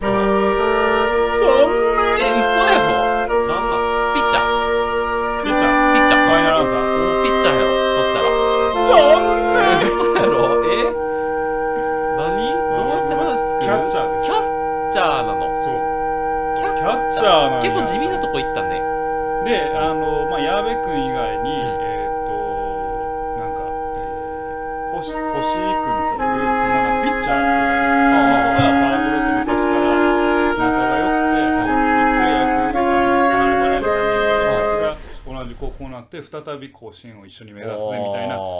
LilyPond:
<<
  \new Staff \with { instrumentName = "flute" } { \time 4/4 \tempo 4 = 55 d''4. dis''8 f''4 d''4~ | d''4 g''4 dis''2 | f''4 d''4 g''2~ | g''1~ |
g''1~ | g''2. ais''4 | gis''4 f''4. fis''8 gis''4 | fis''4 gis''8 fis''8 f''4 dis''4 | }
  \new Staff \with { instrumentName = "oboe" } { \time 4/4 ais'2 c''4 ais'4~ | ais'4 d''4 c''2~ | c''4 ais'2.~ | ais'1~ |
ais'1~ | ais'1 | gis'2. ais'4~ | ais'4 gis'4 cis''4 c''4 | }
  \new Staff \with { instrumentName = "clarinet" } { \time 4/4 g'4 f'2.~ | f'4 d'4 g'2 | f'2 dis'2~ | dis'1~ |
dis'1~ | dis'1~ | dis'4 cis'4. dis'8 f'4 | dis'2 f'8 fis'8 gis'4 | }
  \new Staff \with { instrumentName = "bassoon" } { \time 4/4 g8 a8 ais4 a4 ais4~ | ais4 b4 c'4. ais8 | a4 ais4 dis2~ | dis1~ |
dis1~ | dis2. dis'4 | c'4 cis'2 d'4 | dis'4 c'4 cis'4 gis4 | }
>>